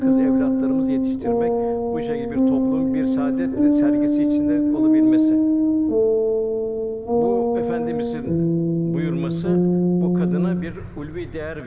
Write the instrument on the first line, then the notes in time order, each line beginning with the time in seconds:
tuba
0.00 C4
1.24 A#3
2.34 C4
3.55 D4
4.73 D#4
5.88 A3
7.05 A#3
8.26 E3
9.43 F3